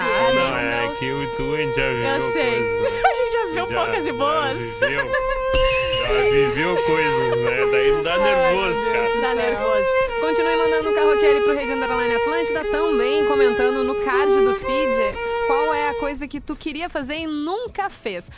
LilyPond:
\new Staff \with { instrumentName = "violin" } { \time 4/4 \tempo 4 = 119 c''4 ais'2.~ | ais'1~ | ais'2 c''2 | gis'4 ais'2 gis'4 |
c''4 ais'2 c''4 | ais'4. gis'4. ais'4~ | ais'4 gis'2. | g'4 c''4 ais'2 | }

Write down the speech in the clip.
Exato. É a Não, o é meu... que eu e tu a gente já viveu Eu sei. coisas, né? A gente já viveu poucas e boas. Já viveu, já viveu coisas, né? Daí não dá nervoso, meu Deus cara. Dá céu. nervoso. Continue mandando o carro aqui pro Rede Underline Atlântida, também comentando no card do feed qual é a coisa que tu queria fazer e nunca fez.